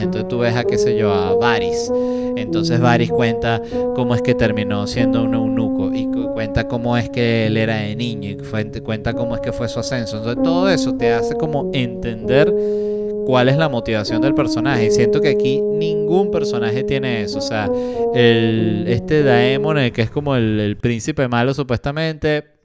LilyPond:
\new Staff \with { instrumentName = "tuba" } { \time 4/4 \tempo 4 = 97 fis4 gis4 ais4 b4 | e4 ais4 b2 | c'2 cis'2 | cis2~ cis8. cis'4~ cis'16~ |
cis'8. c'4 ais4 fis4 gis16~ | gis4.~ gis16 cis'4 dis'4 gis16~ | gis1 | cis'8 b8 ais4 f8 fis8 gis4 | }